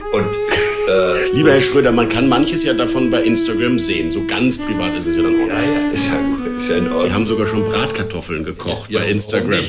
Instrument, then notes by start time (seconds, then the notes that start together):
viola
0.00 G#4
0.93 F#4
1.89 E4
4.58 D4
5.04 E4
5.50 D4
5.94 C#4
6.38 B3
7.27 A3